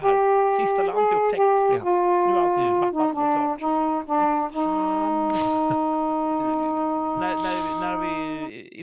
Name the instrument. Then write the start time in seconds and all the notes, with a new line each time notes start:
saxophone
0.01 G4
0.92 G#4
1.34 G4
1.80 F4
2.92 D#4
3.12 D4
3.58 D#4
4.05 D4
4.50 D#4